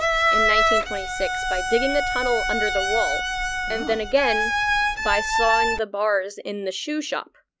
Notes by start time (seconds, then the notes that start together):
0.00 E5
0.85 F#5
4.15 G#5
4.96 A5